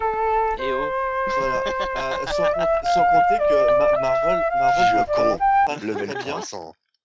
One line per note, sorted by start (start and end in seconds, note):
0.00 0.57 A4
0.58 2.27 C5
2.29 2.53 D5
2.53 2.81 E5
2.82 3.38 F5
3.39 3.95 D5
3.95 4.50 E5
4.50 5.06 F5
5.07 5.35 D5
5.39 5.67 G5